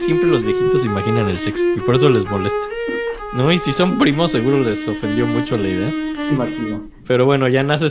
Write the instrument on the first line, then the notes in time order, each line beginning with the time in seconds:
viola
0.00 F4
0.42 F#4
0.86 G#4
1.34 D#4
1.54 F4
1.79 F#4
2.25 G#4
2.70 A#4
3.17 G#4
4.11 D#4
5.01 D4
5.46 D#4
6.15 D4
6.39 D#4